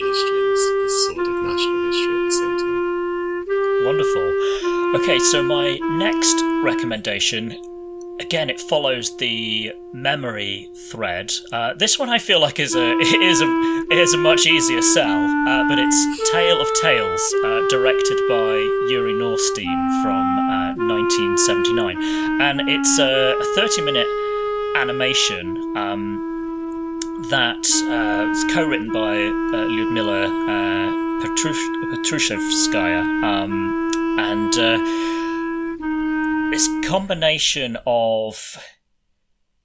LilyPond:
\new Staff \with { instrumentName = "clarinet" } { \time 4/4 \tempo 4 = 52 g'4 f'2 g'4 | f'4 e'4 f'2~ | f'2. e'4 | f'8 e'8 d'4 a'4 g'4~ |
g'4 c'4 f'4 dis'8 cis'8 | gis'2 e'2 | dis'4 e'2. | dis'4 e'2 dis'4 | }